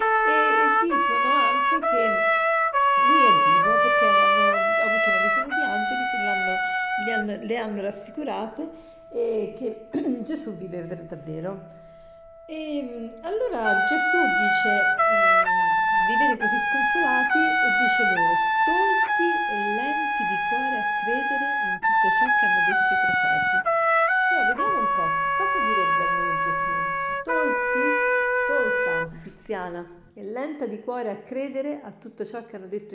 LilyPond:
\new Staff \with { instrumentName = "trumpet" } { \time 4/4 \tempo 4 = 66 a'4 cis''4 e''4 cis''4 | d''4 e''4 fis''2 | e''1~ | e''2. fis''4~ |
fis''8 e''8 a''4 gis''4 fis''4 | a''4 gis''2. | a''8 gis''8 fis''4 e''8 fis''8 cis''4~ | cis''2 b'2 | }